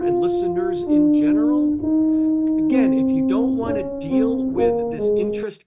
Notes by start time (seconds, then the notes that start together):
0.00 F4
0.86 D4
1.82 D#4
2.69 C4
3.65 C#4
4.09 C4
4.57 A#3
4.98 G#3